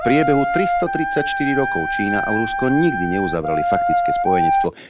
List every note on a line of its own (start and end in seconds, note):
0.00 0.85 F5
0.85 3.38 G5
3.41 4.24 F5
4.24 4.66 G5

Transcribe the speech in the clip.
priebehu 334 rokov Čína a Rusko nikdy neuzavreli faktické spojenectvo.